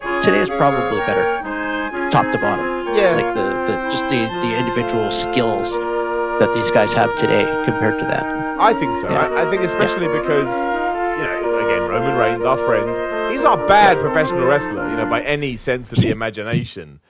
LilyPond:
<<
  \new Staff \with { instrumentName = "flute" } { \time 4/4 \tempo 4 = 126 cis''8 dis''8 f''4 g''4 gis''4~ | gis''2 g''8 f''8 g''4~ | g''4 a''4 f''2 | d''2. g''4~ |
g''2 ais''4 dis''4~ | dis''4 d''8 dis''8 f''4. dis''8 | d''4 f''4 d''4 dis''4 | d''4 c''2 ais'4 | }
  \new Staff \with { instrumentName = "oboe" } { \time 4/4 gis'4 cis''2 c''4 | gis'2 cis''4 c''4~ | c''1 | ais'1~ |
ais'2. a'8 ais'8 | c''4 cis''8 c''8 ais'4 a'4 | ais'4 c''4 ais'4 c''4~ | c''8 ais'4 a'16 g'16 a'4 f'4 | }
  \new Staff \with { instrumentName = "clarinet" } { \time 4/4 f'8 fis'8 gis'4 ais'4 dis'4 | f'8 dis'8 f'2. | e'4 f'2.~ | f'2. dis'4~ |
dis'2~ dis'8 f'8 fis'4 | f'1~ | f'1~ | f'4 g'8 c'8 f'8 dis'8 d'4 | }
  \new Staff \with { instrumentName = "bassoon" } { \time 4/4 cis4 cis'8 c'8 ais4 gis4 | cis'8 c'8 cis'8 c'8 ais4 c'4~ | c'4 f4 a2 | ais2. dis4~ |
dis4 dis'4 cis'4 c'8 ais8 | a4 ais8 c'8 cis'8 dis'8 f'4 | ais4 a4 ais4. a8 | ais8 d8 dis4 f4 ais,4 | }
>>